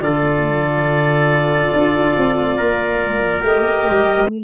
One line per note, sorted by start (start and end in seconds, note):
0.00 1.71 D3
0.00 3.41 F4
0.00 2.57 A4
0.00 3.43 D5
1.72 2.15 D4
2.17 2.59 C4
2.57 3.42 A#3
2.57 4.28 A#4
3.41 3.85 A3
3.41 4.26 G4
3.41 4.29 D#5
3.89 4.29 G3